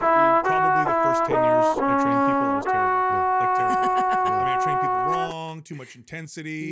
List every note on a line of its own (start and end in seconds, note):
0.01 0.44 E4
0.44 0.86 F#4
0.86 1.30 E4
1.32 1.76 D#4
1.78 2.65 C#4
2.65 5.29 F#4